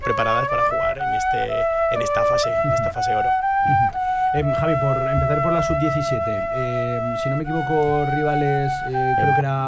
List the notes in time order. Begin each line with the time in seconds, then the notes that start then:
0.01 C#5
0.48 D5
0.70 E5
0.97 F#5
1.48 E5
1.95 D5
2.43 E5
2.93 F#5
3.41 G5
3.92 F#5
4.40 E5
7.43 F#5
8.92 G5